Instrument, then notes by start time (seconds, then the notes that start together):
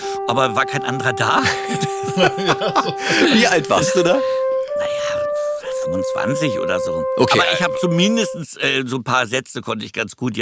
horn
0.00 G4
3.75 C5
4.67 D5
5.63 C5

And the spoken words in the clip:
aber war kein anderer da. Wie alt warst du da? Naja, 25 oder so. Okay, aber ich habe zumindest äh, so ein paar Sätze konnte ich ganz gut, die